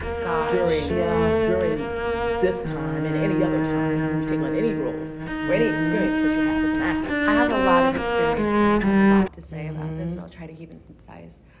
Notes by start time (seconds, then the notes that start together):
0.02 A#3
0.89 A3
1.76 A#3
2.64 D#3
5.26 D#4
7.08 D4
7.50 C4
7.96 A#3
8.37 G#3
8.82 G3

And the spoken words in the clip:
Gosh. during Yeah. during this time and any other time when you take on any role or any mm-hmm. experience that you have as an actress. I have a lot of experience in this. I have a lot to say about this, but I'll try to keep it concise.